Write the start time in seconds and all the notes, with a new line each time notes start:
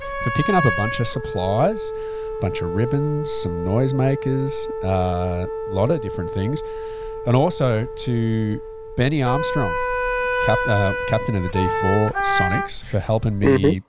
0.00 C#5
1.14 A4
9.25 B4
11.53 A4
12.13 G4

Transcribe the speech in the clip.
for picking up a bunch of supplies, a bunch of ribbons, some noisemakers, uh, a lot of different things. And also to Benny Armstrong cap, uh, captain of the D4 Sonics for helping me mm-hmm.